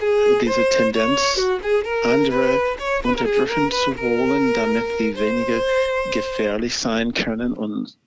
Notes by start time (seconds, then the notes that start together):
0.00 G#4
0.46 C5
0.93 C#5
1.36 F#4
1.62 G#4
1.84 A#4
2.30 B4
2.79 C#5
3.04 B4
3.15 A#4
3.25 G#4
3.48 A#4
3.70 B4
3.96 A#4
5.15 C5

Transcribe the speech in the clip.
diese Tendenz, andere unterdrücken zu wollen, damit sie weniger gefährlich sein können und